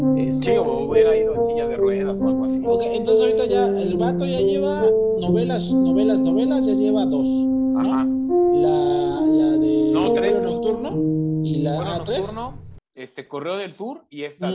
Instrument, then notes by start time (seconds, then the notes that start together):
tuba
0.00 C4
0.45 A#3
0.91 A3
1.35 A#3
1.76 G3
2.19 C4
2.64 A#3
3.05 A3
3.48 G3
3.92 F3
4.37 G3
4.79 A3
5.26 F3
5.68 C4
8.29 F4
9.15 D#4
10.03 A#3
10.90 D#3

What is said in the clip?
Este, Sí, o hubiera ido en silla de ruedas o algo así. Ok, entonces ahorita ya el vato ya lleva novelas, novelas, novelas, ya lleva dos. ¿no? Ajá. La, la de No, tres. Nocturno y la Bueno, ah, tres. nocturno, este Correo del Sur y esta Mm.